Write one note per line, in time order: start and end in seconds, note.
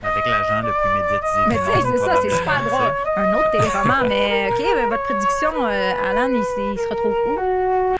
0.03 0.62 D#5
0.62 1.21 D5
1.21 1.52 D#5
1.53 1.83 C#5
1.84 2.45 B4
2.47 3.04 C#5
3.04 3.65 D#5
3.65 3.96 C#5
3.97 4.28 B4
4.29 4.90 A#4
4.90 5.51 C#5
5.52 6.75 B4
6.75 7.36 A#4
7.36 7.97 F#4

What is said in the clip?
Avec l'agent le plus médiatisé Mais du tu sais, monde, c'est ça, c'est super drôle. Un autre téléroman, mais OK, ben, votre prédiction, euh, Alan, il, se retrouve où?